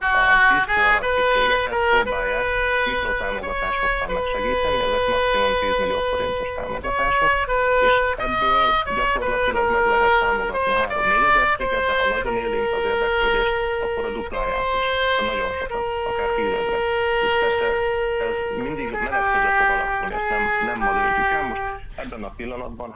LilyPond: \new Staff \with { instrumentName = "oboe" } { \time 4/4 \tempo 4 = 88 fis'4 gis'8 b'4 ais'8 b'4~ | b'4 cis''4 b'2~ | b'2 cis''4 b'4 | dis''4 cis''8 b'8 ais'4. c''8 |
d''4 c''4 ais'2~ | ais'4 c''2 ais'4~ | ais'2.~ ais'8. gis'16 | g'4. gis'4 g'4. | }